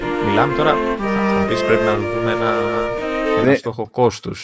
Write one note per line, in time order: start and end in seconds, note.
0.00 0.51 A#3
0.00 0.49 D4
0.00 0.99 F4
0.00 0.48 A#4
0.48 0.98 A3
0.48 0.98 C4
0.48 0.97 C5
0.98 1.48 G3
0.98 1.46 G4
0.98 1.48 A#4
0.98 2.00 D#5
1.46 1.96 A3
1.46 2.95 F4
1.46 1.97 C5
1.96 2.95 A#3
1.96 3.23 A#4
1.96 3.00 D5
2.97 3.45 C4
2.97 3.45 D#4
2.97 3.45 D#5
3.23 3.45 A4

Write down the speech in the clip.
μιλάμε τώρα, θα, θα μου πεις πρέπει να δούμε ένα ένα Δε, στόχο κόστους.